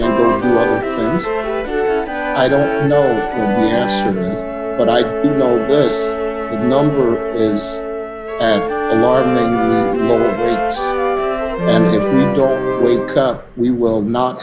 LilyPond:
<<
  \new Staff \with { instrumentName = "flute" } { \time 4/4 \tempo 4 = 145 c''4 g''4 e''2 | fis''4 g''2 fis''4~ | fis''4 g''4 e''2~ | e''1~ |
e''1~ | e''8 f''8 g''4 f''2 | e''4 f''4 g''8 f''8 e''4 | d''2 c''2 | }
  \new Staff \with { instrumentName = "viola" } { \time 4/4 g'2. c''8 b'8 | a'4 b'4 a'2 | b'2 a'2~ | a'1~ |
a'1 | cis''4 d''2. | c''2 d''4. c''8~ | c''4 b'4 g'2 | }
  \new Staff \with { instrumentName = "horn" } { \time 4/4 e'4 d'4 e'4 a'8 g'8 | fis'8 e'8 d'4 e'4 d'4~ | d'2 cis'2~ | cis'1~ |
cis'1 | a'2. g'4~ | g'4 a'4 g'4. a'16 ais'16 | a'4 g'8 f'8 dis'2 | }
  \new Staff \with { instrumentName = "cello" } { \time 4/4 c'4 b4 c'8 b8 a4 | d'8 cis'8 b4 cis'4 d'4 | b4 g4 a2~ | a1~ |
a1~ | a4 d'4 c'4 b4 | c'8 b8 a4 b4 c'4 | f4 g4 c2 | }
>>